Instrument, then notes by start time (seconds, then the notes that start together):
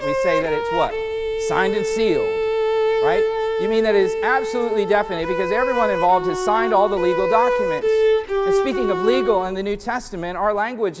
violin
0.00 C5
0.45 A#4
0.90 A4
5.22 B4
6.09 F#4
6.96 B4
7.81 A4
8.28 G4
8.71 F#4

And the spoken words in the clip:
we say that it's what? Signed and sealed, right? You mean that it is absolutely definite because everyone involved has signed all the legal documents. And speaking of legal in the New Testament, our language